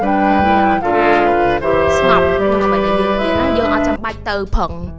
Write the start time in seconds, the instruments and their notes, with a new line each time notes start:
0.00 bassoon G3, clarinet D4, oboe B4, flute G5
0.41 clarinet E4
0.81 bassoon D3, clarinet F4, oboe A4, flute F5
1.25 oboe B4
1.60 bassoon E3, clarinet G4, oboe C5, flute E5
2.01 bassoon F3
2.38 bassoon G3, oboe B4, flute D5
3.18 bassoon G#3, clarinet E4, flute E5
3.60 clarinet D4